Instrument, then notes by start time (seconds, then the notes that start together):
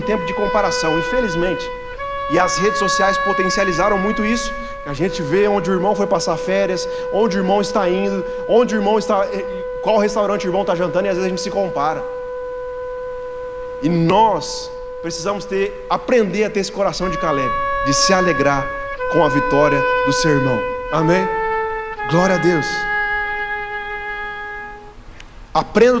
oboe
0.00 B4
1.97 C#5
4.96 B4
17.00 C#5
18.98 B4
20.98 A4
21.97 G#4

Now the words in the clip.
tempo de comparação, infelizmente. E as redes sociais potencializaram muito isso. A gente vê onde o irmão foi passar férias, onde o irmão está indo, onde o irmão está, qual restaurante o irmão está jantando, e às vezes a gente se compara. E nós precisamos ter, aprender a ter esse coração de Caleb, de se alegrar com a vitória do seu irmão. Amém? Glória a Deus. Aprendo